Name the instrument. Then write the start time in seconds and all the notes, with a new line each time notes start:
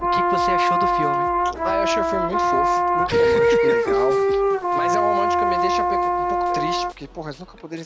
trombone
0.00 F4
1.55 E4
2.32 F4
3.09 A#4
3.85 G4
4.61 F4